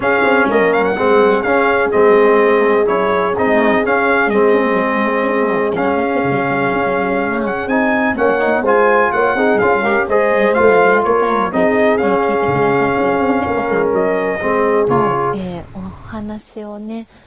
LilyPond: <<
  \new Staff \with { instrumentName = "trumpet" } { \time 4/4 \tempo 4 = 125 f''4 dis''8 f''16 fis''4~ fis''16 f''4 | dis''2 cis''4 dis''4 | f''4 dis''2. | f''2.~ f''8 fis''8 |
gis''4 fis''4 gis''4 fis''4 | f''4 dis''4 f''4 cis''4 | dis''4 f''2.~ | f''4 dis''2 cis''4 | }
  \new Staff \with { instrumentName = "horn" } { \time 4/4 gis'4 ais'4 gis'2~ | gis'1~ | gis'1~ | gis'1~ |
gis'4 cis''4 c''4 cis''8 gis'8~ | gis'8 ais'8 c''2 ais'4 | gis'1 | ais'2 gis'2 | }
  \new Staff \with { instrumentName = "trombone" } { \time 4/4 cis'2 c'4 cis'4 | c'2 e'4 dis'4 | cis'4 c'2. | cis'1 |
dis'4 cis'8 dis'8 f'4. dis'8 | f'8 g'8 gis'4 f'2 | dis'4 cis'2.~ | cis'2 c'4 f'4 | }
  \new Staff \with { instrumentName = "tuba" } { \time 4/4 cis'8 c'8 ais4 gis4 cis'4 | gis2 cis'4 c'4 | cis'4 gis2. | cis'4 cis4 cis'2 |
c'4 ais4 gis4 ais8 c'8 | cis'4 gis4 a4 ais4 | c'4 cis'4 cis4 cis'8 c'8 | ais8 gis8 fis4 gis4 cis4 | }
>>